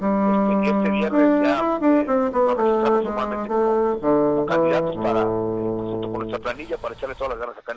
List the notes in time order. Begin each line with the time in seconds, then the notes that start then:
0.00 G3
1.10 D4
1.57 E4
1.80 D4
2.07 C4
2.32 B3
2.55 A3
3.03 G#3
3.48 A3
4.01 D3
4.47 E3
4.93 A2